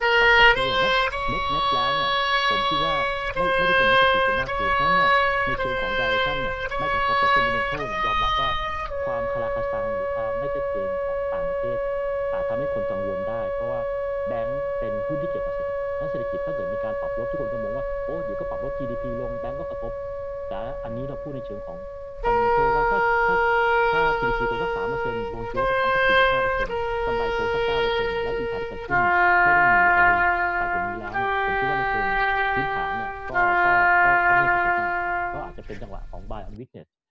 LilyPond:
\new Staff \with { instrumentName = "oboe" } { \time 4/4 \tempo 4 = 54 ais'8 c''8 cis''2 c''4 | cis''4 c''4 cis''4 dis''4 | cis''1~ | cis''1~ |
cis''1 | ais'2. c''4 | ais'2 f'2 | g'2 f'2 | }